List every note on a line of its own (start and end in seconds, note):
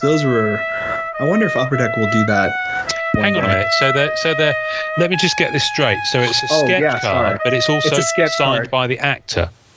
0.00 1.13 E5
1.13 1.70 D#5
1.72 2.28 E5
2.28 2.84 F#5
2.86 3.14 E5
3.14 3.41 D#5
3.41 3.98 E5
3.98 5.11 D#5
5.11 6.80 G#5
6.80 7.08 F#5
7.08 7.36 E5
7.38 7.95 D#5
7.95 8.52 E5